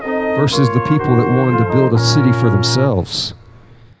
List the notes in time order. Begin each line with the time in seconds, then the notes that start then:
0.00 C4 D#4 A4 D#5
0.50 A#3 F4 A#4 C#5
0.98 D#3 F#4 C5
1.48 F3 F4 A4
1.68 D#4
1.96 A#2 C#4 F4 A#4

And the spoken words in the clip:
versus the people that wanted to build a city for themselves.